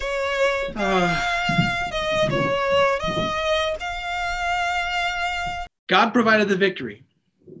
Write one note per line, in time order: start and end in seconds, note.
0.00 0.72 C#5
0.78 1.91 F5
1.91 2.29 D#5
2.30 2.99 C#5
2.99 3.75 D#5
3.80 5.67 F5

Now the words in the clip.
Uh, God provided the victory,